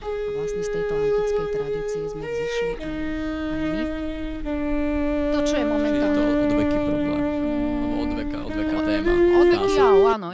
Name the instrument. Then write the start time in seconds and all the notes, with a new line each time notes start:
viola
0.02 G#4
2.22 A#4
2.78 D#4
4.43 D4
8.48 D#4
9.04 F4
9.58 G4